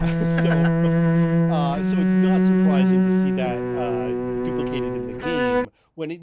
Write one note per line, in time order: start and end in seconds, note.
0.00 1.73 E3
1.74 3.46 F#3
3.46 5.20 B2
5.22 5.65 B3